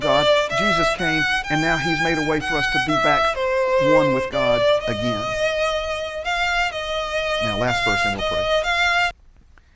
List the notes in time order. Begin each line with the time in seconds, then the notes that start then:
0.01 D5
0.49 E5
0.98 F#5
1.43 G5
2.40 F#5
2.88 E5
3.34 C5
4.32 D5
4.80 D#5
6.24 F5
6.71 D#5
7.67 F5
8.18 D#5
8.63 F5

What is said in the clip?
God, Jesus came, and now He's made a way for us to be back one with God again. Now, last verse, and we'll pray.